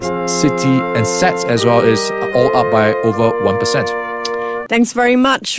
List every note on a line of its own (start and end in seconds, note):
0.00 1.56 F3
0.00 1.56 C4
0.00 0.79 G#4
0.00 1.55 F5
0.79 1.53 A4
1.53 2.34 G3
1.53 2.31 G4
1.53 2.31 A#4
1.53 3.11 D#5
2.31 3.12 A3
2.31 4.65 F4
2.31 3.09 C5
3.12 4.66 A#3
3.12 4.66 A#4
3.12 4.66 D5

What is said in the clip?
City and SATS as well is all up by over 1%. Thanks very much.